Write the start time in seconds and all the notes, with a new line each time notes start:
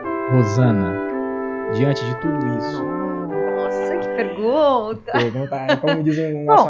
0.00 E4 G4 C5
0.56 D4 B4
1.09 C4 A4
1.63 A3
2.20 D4 F#4
2.74 C4
3.30 G3 B3 D4 G4